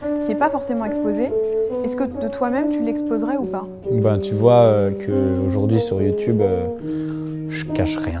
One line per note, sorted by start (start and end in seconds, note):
0.01 0.42 D4
0.42 0.84 C#4
0.85 1.28 D4
1.28 1.69 A3
1.69 2.11 B3
2.14 2.57 C#4
2.57 3.40 D4
3.40 3.82 F#3
3.84 5.09 G3
5.09 5.72 C4
5.72 5.93 A#3
5.97 6.38 G#3
6.38 6.79 A#3
6.79 7.65 D#3
7.68 8.10 D#4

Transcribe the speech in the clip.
qui n'est pas forcément exposé. Est-ce que de toi-même, tu l'exposerais ou pas? Ben, tu vois euh, qu'aujourd'hui sur YouTube, euh, je cache rien.